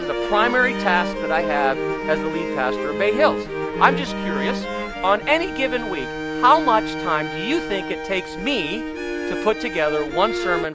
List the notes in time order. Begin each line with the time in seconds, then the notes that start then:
0.00 A#3 F4 A#4 D5
0.29 G#3
0.56 G3 D#4 D#5
0.85 D5
1.13 G#3 C5
1.47 G#4
1.70 D#3 G4 A#4
2.01 G3 A#4
2.31 G#3 C5
2.62 G#4
2.75 G4
2.88 G#2 G#4
3.44 D#3 G4 A#4
3.73 F3 G#4
4.04 G3 A#4 D#5
4.59 G#3 C5 F5
4.90 A#3 D4 A#4
5.19 D#3 D#4 G5
8.40 D#4
8.92 D4 F4 G#5
9.51 D#4 G5
10.10 A#3 F4 F5
10.40 G#4